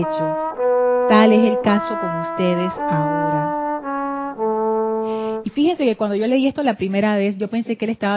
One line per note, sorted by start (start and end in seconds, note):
0.00 0.55 D#4
0.56 1.65 B3
1.67 2.76 E4
2.77 3.82 D4
3.82 4.36 C#4
4.36 5.45 A3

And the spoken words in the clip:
hecho. Tal es el caso con ustedes ahora. Y fíjense que cuando yo leí esto la primera vez, yo pensé que él estaba